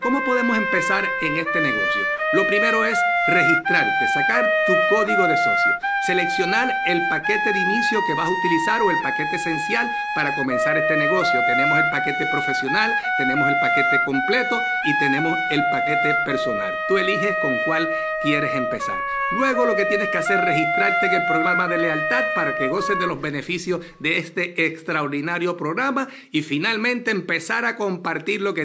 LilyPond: \new Staff \with { instrumentName = "trumpet" } { \time 4/4 \tempo 4 = 83 c''2 d''4 dis''4 | f''4 g''4 dis''4 f''4 | g''2 gis''4 ais''4~ | ais''8 gis''2 dis''4 f''8~ |
f''8 fis''4 gis''8 fis''8 f''4 fis''8~ | fis''8 gis''8 fis''8 f''4 dis''4.~ | dis''2 cis''4 dis''4 | f''2 dis''4. cis''8 | }